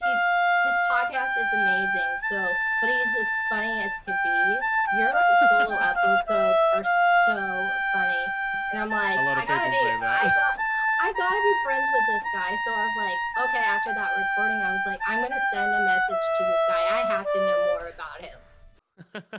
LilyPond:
\new Staff \with { instrumentName = "clarinet" } { \time 4/4 \tempo 4 = 108 f''2 g''2 | a''2.~ a''16 g''8.~ | g''16 a''8 g''8 f''4 g''8 f''8 e''8.~ | e''16 f''4 g''2~ g''8. |
a''4 ais''4 g''4 a''4 | ais''4 a''4 ais''2 | a''4 g''2 a''8 g''8 | fis''4 e''2 d''4 | }